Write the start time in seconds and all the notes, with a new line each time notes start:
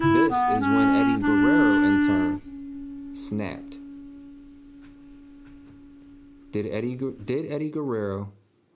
0.00 E4
0.29 B3
0.59 C#4
1.20 D4
2.38 C#4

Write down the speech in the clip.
this is when Eddie Guerrero, in turn, snapped. Did Eddie did Eddie Guerrero